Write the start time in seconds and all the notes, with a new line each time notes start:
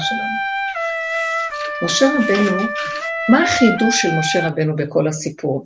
0.00 G5
0.74 E5
1.50 D5
3.00 E5
3.39 F5
3.77 G5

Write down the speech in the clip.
שלנו. משה רבנו, מה החידוש של משה רבנו בכל הסיפור?